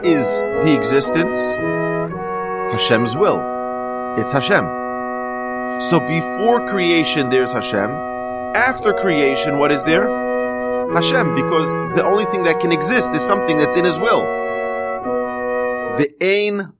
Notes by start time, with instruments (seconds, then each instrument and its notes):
0.00 tuba G#3, trombone B3, horn G#4, trumpet E5
0.49 tuba A#3, trombone C#4
1.03 tuba B3, trombone D#4, horn F#4, trumpet D#5
1.57 tuba E3, trombone E4, horn G#4
2.09 tuba F#3, trombone F#4, horn A#4, trumpet C#5
3.12 tuba B3, horn B4, trumpet D#5
8.81 tuba A#3, horn C#5, trumpet E5
9.82 tuba B3, horn B4, trumpet D#5
10.87 tuba E3, trombone G#4, trumpet C#5
11.89 tuba F#3, trombone F#4, horn A#4
12.93 tuba B3, horn B4, trumpet D#5
13.96 tuba A#3, horn C#5, trumpet E5
15.03 tuba B3, horn B4, trumpet D#5
15.82 horn A#4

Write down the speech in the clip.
is the existence? Hashem's will. It's Hashem. So before creation, there's Hashem. After creation, what is there? Hashem, because the only thing that can exist is something that's in His will. Ve'ein